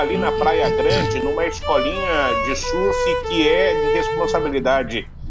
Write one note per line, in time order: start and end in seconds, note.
0.00 1.58 A4
1.61 1.93 D5
1.93 2.58 C#5
2.62 3.23 B4
3.23 4.52 A4